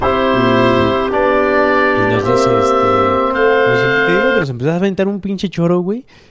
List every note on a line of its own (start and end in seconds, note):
0.00 1.12 C4
0.00 1.10 E4
0.00 3.32 G4
0.00 1.11 C5
1.10 2.23 B3
1.10 2.21 D4
1.10 2.23 D5
2.22 3.34 A#3
2.22 4.44 C4
2.22 3.34 E5
3.32 4.44 A3
3.32 4.43 C5
3.32 4.44 F5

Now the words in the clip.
Y, y nos dice, este, pues te digo que nos empezó a aventar un pinche choro, güey.